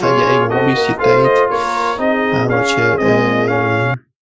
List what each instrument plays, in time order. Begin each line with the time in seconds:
0.00 tuba C#4, trombone F4, horn G#4, trumpet C#5
0.48 tuba C4, trombone F#4, horn A4, trumpet D#5
0.74 tuba A#3, horn A#4
0.98 tuba A3, trombone F4, horn C5, trumpet F5
1.23 trumpet D#5
1.49 tuba A#3, horn A#4, trumpet C#5
1.97 tuba C4, trombone D#4, horn G#4, trumpet D#5
2.48 tuba C#4, trombone C#4, trumpet F5
2.97 trombone G#3, tuba C4, trumpet D#5
3.46 tuba C#4, trombone C#4, trumpet F5